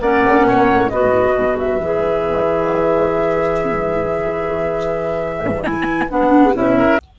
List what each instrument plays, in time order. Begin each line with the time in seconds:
0.00 bassoon A#3, clarinet C#4, oboe D5, flute F#5
0.47 oboe C#5
0.89 bassoon B3, clarinet F#4, oboe B4, flute D#5
1.34 bassoon B2
1.58 flute E5
1.79 bassoon E3, clarinet G#4
5.63 clarinet E4, flute G#5
6.09 bassoon B3, clarinet D4, flute F#5
6.53 bassoon C#4, clarinet E4, flute E5
6.77 oboe A#4